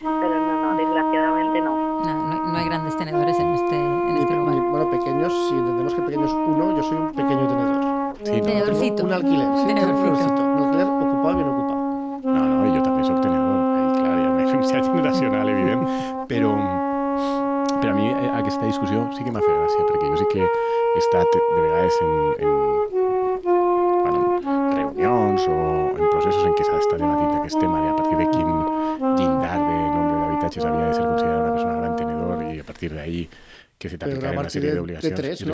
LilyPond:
\new Staff \with { instrumentName = "saxophone" } { \time 4/4 \tempo 4 = 59 dis'2. f'4~ | f'2 dis'4 cis'4 | gis4 cis'2. | c'1 |
cis'2. gis'4 | ais'2 gis'8 fis'8 f'4 | cis'8 fis'4 gis'4 d'8 dis'4~ | dis'8 c'8 d'4 ais2 | }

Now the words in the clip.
Pero no, no, desgraciadamente no. Nada, no hay, no hay grandes tenedores en este, en Ni este lugar. ni- bueno, pequeños, si entendemos que pequeños uno, yo soy un pequeño tenedor. Sí, no? Tenedor. Tengo Tenedorcito. un alquiler, Un sí, tenedorcito. un tenedorcito. Un alquiler ocupado bien ocupado. No, no, i jo també sóc tenedor. Ahí, clar, hi ha una diferència generacional, evident. Però, però a mi eh, aquesta discussió sí que m'ha fet gràcia, perquè jo sí que he estat de vegades en, en, bueno, en reunions o en processos en què s'ha d'estar debatint aquest tema de a partir de quin llindar de nombre d'habitatges havia de ser considerada una persona gran tenedor i a partir d'ahí que se Pero a t'aplicarien una sèrie de, de d'obligacions i ¿no?